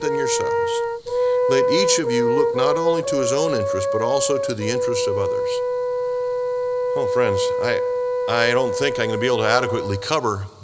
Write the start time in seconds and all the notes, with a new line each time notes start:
0.00 A#4
1.06 B4
2.03 A#4
2.53 B4
3.02 C#5
4.58 B4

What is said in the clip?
than yourselves. Let each of you look not only to his own interest, but also to the interests of others. Oh, friends, I, I don't think I'm going to be able to adequately cover